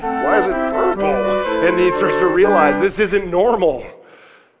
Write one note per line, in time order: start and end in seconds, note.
0.00 0.24 A3
0.00 0.21 C4
0.00 0.48 A4
0.00 0.47 F#5
0.21 0.48 B3
0.21 0.45 D4
0.47 0.94 C4
0.47 0.72 E4
0.47 0.71 G4
0.47 0.94 E5
0.71 0.95 F#4
0.71 0.95 A4
0.94 1.42 G3
0.94 1.19 G4
0.94 1.90 B4
0.94 1.43 D5
1.20 1.44 F#4
1.43 1.91 A3
1.43 1.90 E4
1.43 2.38 C5
1.90 2.38 D3
1.90 2.37 F#4
1.90 2.38 A4
2.38 2.88 G3
2.38 2.86 D4
2.38 2.89 G4
2.38 2.89 B4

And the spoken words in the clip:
why is it purple? And he starts to realize this isn't normal.